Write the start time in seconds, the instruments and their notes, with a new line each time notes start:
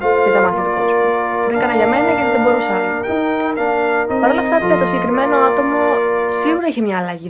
0.00 tuba A3, trombone F4, horn C5, trumpet F5
0.51 tuba A#3, horn A#4
0.57 trumpet D5
1.53 trombone D4, trumpet F5
3.03 trombone D#4, tuba D#4, trumpet G5
3.56 tuba A#3, trombone D4, trumpet F5
4.07 tuba C4, trombone D#4, trumpet D#5
4.60 tuba F3, trombone F4, horn A4
5.06 tuba A#3, horn A#4
5.13 trumpet D5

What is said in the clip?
για τα μάτια του κόσμου. Την έκανα για μένα γιατί δεν μπορούσα άλλο. Παρ' όλα αυτά, ναι, το συγκεκριμένο άτομο σίγουρα είχε μια αλλαγή.